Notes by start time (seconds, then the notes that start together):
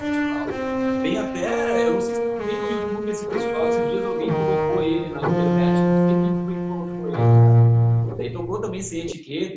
0.00 D4
0.51 C4
1.46 A#3
2.39 G#3
3.35 A#3
4.29 D#3
5.26 F3
7.15 A#2